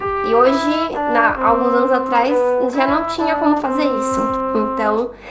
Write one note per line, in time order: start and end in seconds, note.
0.00 0.45 G4
0.45 0.90 E4
0.95 1.35 D4
1.35 2.26 C4
2.27 2.72 B3
2.73 3.18 E4
3.18 3.63 D4
3.64 4.99 C4